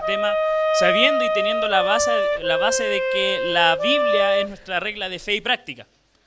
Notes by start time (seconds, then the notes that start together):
0.00 D#5
1.70 D5
2.42 C5
3.78 D5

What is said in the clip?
tema, sabiendo y teniendo la base, la base de que la Biblia es nuestra regla de fe y práctica.